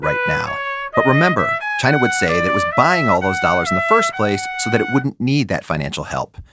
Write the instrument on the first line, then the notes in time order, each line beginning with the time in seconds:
trumpet
0.01 B4
0.45 C#5
0.92 D#5
1.37 E5
1.60 G#5
1.83 F#5
2.28 D5
2.71 E5
3.20 F#5
3.65 E5
4.13 F#5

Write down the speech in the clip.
right now. But remember, China would say that it was buying all those dollars in the first place so that it wouldn't need that financial help.